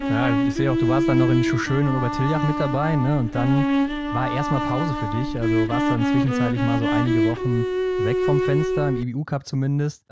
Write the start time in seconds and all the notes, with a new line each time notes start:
0.00 C#4
0.55 E4
1.65 D4
3.34 C#4
3.88 D4
5.41 E4
5.70 D4
5.98 C#4
6.27 B3
6.56 C#4
6.82 D4
7.06 E4
7.36 F#4